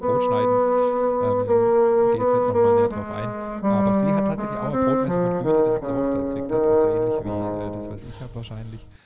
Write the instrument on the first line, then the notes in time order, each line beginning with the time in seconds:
bassoon
0.00 B3
1.46 A#3
2.17 B3
2.52 A#3
2.89 G#3
3.61 G3
4.37 G#3
4.71 C4
5.06 F3
5.42 D#3
5.80 C#3
6.48 D#3
7.24 G#2